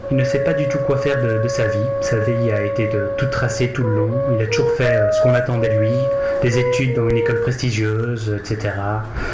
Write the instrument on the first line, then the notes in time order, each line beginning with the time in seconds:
horn
0.00 C#5
3.80 B4
4.08 C#5
4.47 A#4
4.79 D#5
5.50 C#5
6.50 B4
6.86 A#4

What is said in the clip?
Il ne sait pas du tout quoi faire de, sa vie. Sa vie a été de tout tracé tout le long. Il a toujours fait euh, ce qu'on attendait de lui, des études dans une école prestigieuse, etc.